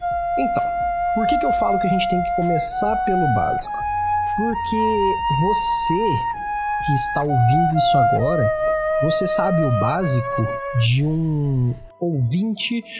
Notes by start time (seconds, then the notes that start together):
0.00 F5
2.69 F#5
3.63 G#5
4.52 A#5
6.32 G#5
7.26 F#5
7.73 F5
8.18 D#5
9.98 C#5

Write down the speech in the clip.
Então, por que, que eu falo que a gente tem que começar pelo básico? Porque você que está ouvindo isso agora, você sabe o básico de um ouvinte,